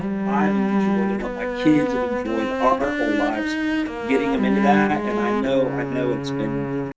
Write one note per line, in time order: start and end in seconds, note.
0.00 1.19 G3
1.21 2.26 B3
2.26 2.79 C4
2.84 3.33 D4
3.33 3.86 D#4
3.86 4.37 A#3
4.37 4.90 G3
4.91 5.44 G#3
5.46 6.92 C#3